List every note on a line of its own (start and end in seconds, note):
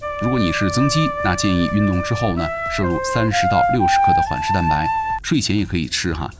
0.01 2.36 D5
2.36 2.82 E5
2.82 3.29 C5
3.30 3.77 F5
3.78 4.25 G5
4.25 5.19 A5